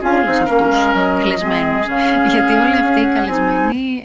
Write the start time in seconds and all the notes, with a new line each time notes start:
0.00 C#4 F4 G#4 F5
0.25 C4 D#4
0.45 A#3 C#4 A#4
0.70 G#3
0.93 F#3 D#5
1.40 G#3 C4 G#4
1.84 C#3 C#4 F5
2.82 C#4
3.02 F#5
3.26 C4 D#4 G#5